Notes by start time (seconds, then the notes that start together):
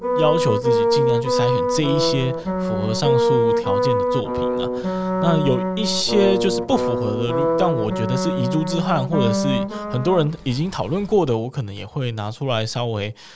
0.00 B3
0.62 A#3
1.23 B3
1.80 E3
2.45 F#3
3.02 A#3
3.62 B3
4.23 B2
4.82 F#3
6.05 A#2
6.67 B2
7.27 E3
7.88 F#3
9.10 G3
9.68 G#3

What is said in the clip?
要求自己尽量去筛选这一些符合上述条件的作品啊，那有一些就是不符合的，但我觉得是遗珠之憾，或者是很多人已经讨论过的，我可能也会拿出来稍微